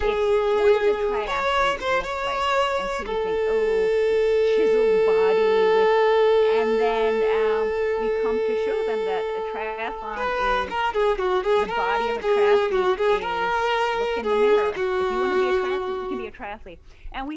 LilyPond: \new Staff \with { instrumentName = "violin" } { \time 4/4 \tempo 4 = 118 gis'2~ gis'8 cis''4 c''8 | cis''2 a'2~ | a'1~ | a'1~ |
a'1 | b'4 ais'8 gis'8 fis'8 gis'8 ais'4 | gis'4 fis'8 gis'8 ais'2 | gis'4 fis'2. | }